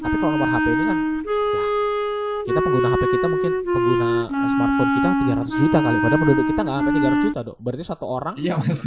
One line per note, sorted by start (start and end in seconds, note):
0.00 1.22 D#4
1.24 2.45 G#4
2.45 3.63 F#4
3.63 4.24 F4
4.29 5.47 C#4
5.47 6.70 D#4
6.75 7.34 D4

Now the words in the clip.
Tapi kalau nomor HP ini kan ya kita pengguna HP kita mungkin pengguna smartphone kita 300 juta kali padahal penduduk kita nggak sampai 300 juta dok berarti satu orang iya,